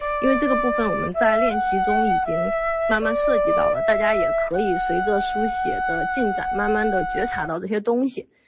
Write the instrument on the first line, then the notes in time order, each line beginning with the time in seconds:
flute
0.00 D5
1.14 E5
1.50 F#5
2.25 E5
3.00 D5
3.74 E5
4.52 F#5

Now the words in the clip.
因为这个部分我们在练习中已经慢慢涉及到了，大家也可以随着书写的进展，慢慢的觉察到这些东西。